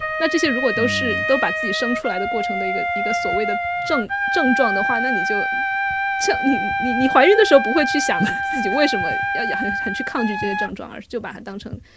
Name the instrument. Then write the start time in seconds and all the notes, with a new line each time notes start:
trumpet
0.00 D#5
2.03 F5
4.08 G5
10.16 G#5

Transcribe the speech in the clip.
那这些如果都是、都把自己生出来的过程的一个一个所谓的症症状的话，那你就这你你你怀孕的时候不会去想自己为什么要要很很去抗拒这些症状，而是就把它当成